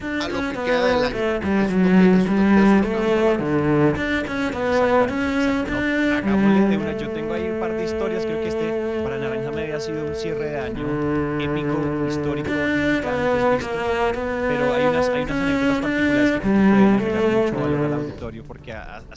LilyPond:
\new Staff \with { instrumentName = "cello" } { \time 4/4 \tempo 4 = 106 d'8 cis'8 b4 a8 g8 fis4 | g4 a4 d4 d'8 cis'8 | b4 cis'4 d'4 g4 | a1~ |
a2. d4~ | d2 d'4 b4 | ais4 b2 cis'4 | d'4 g4 a4 d4 | }